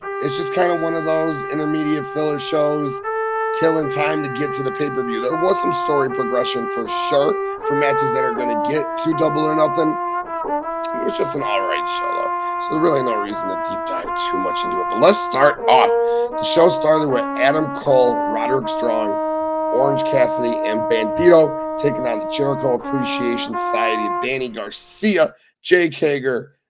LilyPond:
\new Staff \with { instrumentName = "trombone" } { \time 4/4 \tempo 4 = 79 g'1 | a'4 g'2 f'4 | g'4 f'8 g'8 a'4 d'8 e'8 | f'4. e'16 d'16 e'4 f'4~ |
f'4. e'4 f'4.~ | f'8 ais4 dis'4 cis'4 d'8~ | d'8 dis'2.~ dis'8~ | dis'2 cis'4 f'4 | }